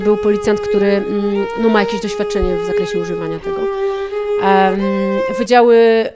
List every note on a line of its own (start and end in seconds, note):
0.00 1.34 G#4
1.34 2.02 A#4
2.02 3.39 G#4
3.42 4.10 G4
4.10 4.78 G#4
4.79 5.46 C5